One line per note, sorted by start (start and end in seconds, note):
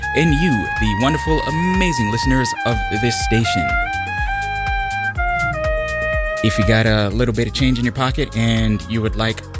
0.00 0.85 G#5
0.85 2.56 A#5
2.56 3.41 G5
3.43 3.85 F5
3.85 4.06 G5
4.06 4.27 G#5
4.27 5.12 G5
5.16 5.53 F5
5.53 6.81 D#5